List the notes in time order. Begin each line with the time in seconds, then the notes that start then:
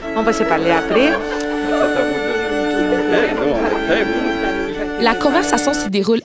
0.00 C#4 E4 A4 E5
0.61 F#5
0.91 G5
1.17 D4 F#5
3.52 C#4 E4 G5
4.73 D4 F#5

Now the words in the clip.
On va se parler après. C'est à vous de nous le demander. Nous, on est prêts. Vous nous dites qui. La conversation se déroule